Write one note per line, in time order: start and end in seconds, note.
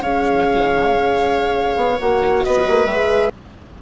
0.00 1.76 C#4
0.00 1.99 G#4
0.00 2.44 C#5
0.00 2.00 F5
1.76 1.98 B3
1.99 2.44 A#3
1.99 2.87 F#4
1.99 2.43 F#5
2.43 2.67 B3
2.43 3.30 B4
2.43 2.86 D#5
2.67 2.88 A#3
2.86 3.30 G#3
2.86 3.30 G#4
2.86 3.30 E5